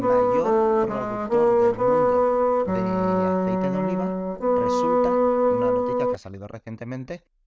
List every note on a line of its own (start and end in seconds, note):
0.00 0.42 B3
0.42 0.86 A3
0.87 1.28 G#3
1.28 1.72 A#3
1.77 2.65 B3
2.66 4.39 F#3
4.39 6.15 B3